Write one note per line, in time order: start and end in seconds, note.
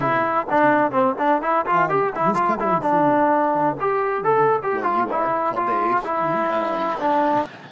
0.00 0.46 E4
0.50 0.91 D4
0.91 1.15 C4
1.18 1.42 D4
1.42 1.65 E4
1.66 1.89 F4
1.89 2.12 G4
2.15 2.35 E4
2.35 2.58 F4
2.59 2.81 E4
2.81 3.76 D4
3.80 4.24 G4
4.24 4.59 A4
4.62 4.83 G4
4.83 5.06 F4
5.10 5.56 E4
5.56 6.03 F4
6.04 6.98 E4
6.99 7.46 D4